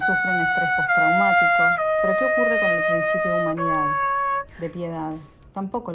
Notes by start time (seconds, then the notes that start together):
0.00 F#5
0.88 F5
1.77 D#5
3.57 C#5